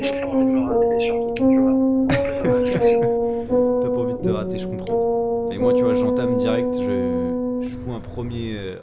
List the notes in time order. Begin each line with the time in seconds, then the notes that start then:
0.00 C#4
0.31 C4
0.69 A#3
1.38 C4
2.09 C#4
2.44 B3
2.78 A#3
3.49 B3
4.22 F#3
4.87 A#3
5.59 B3